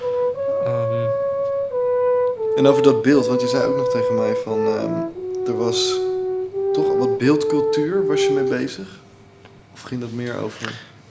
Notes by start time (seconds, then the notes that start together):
0.00 B4
0.34 C#5
1.70 B4
2.36 A4
3.10 B4
4.47 A4
4.77 E4
5.15 F#4
6.51 G4
7.23 A4
7.90 G4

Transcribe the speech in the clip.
Ehm, En over dat beeld, want je zei ook nog tegen mij van... ehm, er was toch wat beeldcultuur, was je mee bezig? Of ging dat meer over...